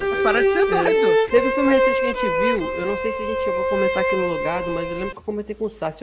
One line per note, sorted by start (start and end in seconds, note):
0.00 0.85 G4
0.85 1.28 A4
1.29 2.14 C5
2.14 2.57 B4
2.59 5.13 C5